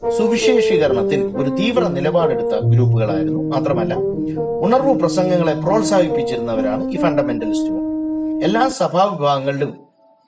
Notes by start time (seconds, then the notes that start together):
0.02 A#3
0.40 A3
0.87 G3
1.34 C4
1.74 F3
2.19 A#3
2.61 A#2
3.05 D#3
3.71 F3
3.94 G3
4.13 D#3
4.36 A#3
4.77 D#3
5.66 D#4
6.08 A#3
6.54 C4
6.95 D4
7.39 D#4